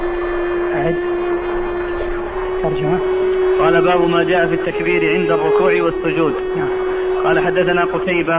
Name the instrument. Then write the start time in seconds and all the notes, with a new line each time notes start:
viola
0.00 F4
2.32 F#4
4.70 G#4
5.88 F#4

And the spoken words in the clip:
أعد. ترجمة. قال باب ما جاء في التكبير عند الركوع والسجود. نعم. قال حدثنا قتيبة